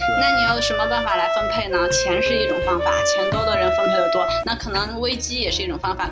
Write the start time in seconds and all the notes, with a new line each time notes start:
0.00 F5
0.55 D5
1.08 E5
1.69 C5
2.78 D5
3.32 E5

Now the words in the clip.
那你有什么办法来分配呢？钱是一种方法，钱多的人分配的多，那可能危机也是一种方法。